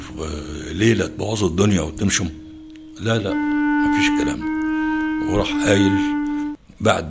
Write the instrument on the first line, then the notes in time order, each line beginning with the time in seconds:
clarinet
0.00 D#4
3.26 D4
4.37 D#4
5.46 D4